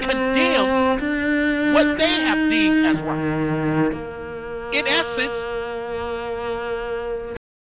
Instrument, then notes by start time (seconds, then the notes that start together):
cello
0.00 C4
0.99 D4
1.98 D#4
2.93 D#3
3.91 A#3